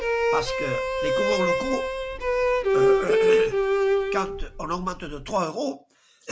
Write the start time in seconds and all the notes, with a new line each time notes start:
0.00 A#4
0.44 C5
2.20 B4
2.64 G4
3.07 A4
3.51 G4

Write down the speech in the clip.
Parce que les coureurs locaux, euh, quand on augmente de 3 euros,